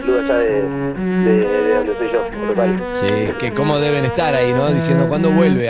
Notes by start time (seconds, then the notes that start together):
0.00 C#4
0.49 C#3
0.95 F#3
1.42 B3
1.86 A#3
2.33 G#3
2.55 F#3
2.78 B3
3.31 A#3
3.51 G#3
3.74 A#3
4.19 B3
4.65 E3
5.14 F#3